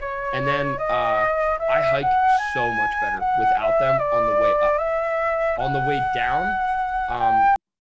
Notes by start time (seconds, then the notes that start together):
0.00 C#5
0.78 D#5
1.59 E5
2.00 F#5
2.37 G#5
3.19 F#5
3.61 E5
3.98 D5
4.78 E5
5.58 F#5
7.19 G5